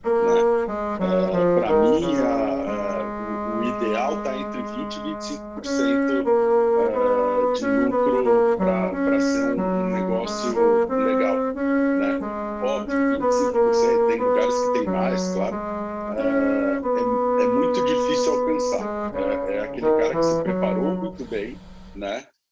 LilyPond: \new Staff \with { instrumentName = "bassoon" } { \time 4/4 \tempo 4 = 91 ais4 gis8 fis8 f8 dis8 cis4 | gis1~ | gis8 cis'4 ais4 b4 cis'8 | b8 ais8 fis8 cis'4 fis4 gis8 |
ais8 c'4 cis'4 gis4 cis'8 | b8 ais4 b4 fis4 gis8~ | gis8 cis'4 b2~ b8~ | b8 gis8 cis4 dis8 e8 fis4 | }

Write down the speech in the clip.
né? Uh, Para mim, uh, o, o, ideal está entre 20% e 25% uh, de lucro para ser um, um, negócio legal, né? Óbvio, 25%, tem lugares que tem mais, claro, uh, é, é muito difícil alcançar. É, é, aquele cara que se preparou muito bem, né?